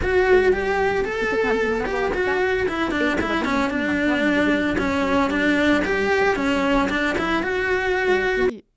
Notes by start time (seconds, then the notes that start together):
0.02 F#4
0.52 G4
1.04 A4
1.85 G4
2.14 F#4
2.68 E4
2.91 D4
3.20 E4
3.45 C#4
3.70 D4
4.78 C#4
5.30 D4
5.85 G4
6.36 C#4
6.89 D4
7.18 E4
7.42 F#4